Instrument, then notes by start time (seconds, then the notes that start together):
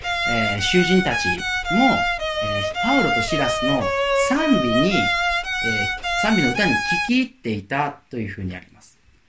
violin
0.03 F5
0.57 F#5
1.10 G#5
1.38 F#5
1.64 F5
2.18 D#5
2.74 F5
3.28 D#5
3.81 C#5
4.37 D#5
4.90 F5
5.43 F#5
6.03 F5
6.29 F#5
6.55 G#5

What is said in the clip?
えー、囚人たちも、えー、パウロとシラスの賛美に、えー、賛美の歌に聴き入っていたというふうにあります。